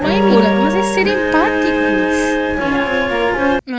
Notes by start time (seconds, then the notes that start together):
0.00 G3 A#3 C#5 A#5
1.03 G#3 D#4 C5 G#5
2.56 C#4 F4 C#5
2.84 C4
3.09 A#3 A#5
3.33 C#4 C5 G#5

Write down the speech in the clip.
bem, amiga, mas é ser empáticos. Yeah. Não